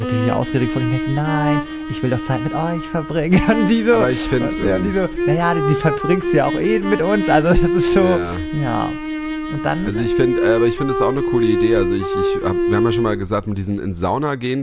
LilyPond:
\new Staff \with { instrumentName = "viola" } { \time 4/4 \tempo 4 = 145 b4 dis'2 d'4 | dis'1 | d'4 dis'2.~ | dis'8 f'8 g'4 gis'8 g'8 f'8 dis'8 |
f'8 d'8 dis'4 f'2 | dis'1 | f'2 g'4 f'4~ | f'4 g'4 f'2 | }